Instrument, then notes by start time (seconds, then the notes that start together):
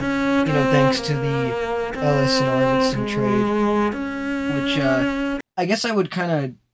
cello
0.00 C#4
0.46 C4
0.95 A#3
1.94 C4
2.94 G#3
3.92 C#4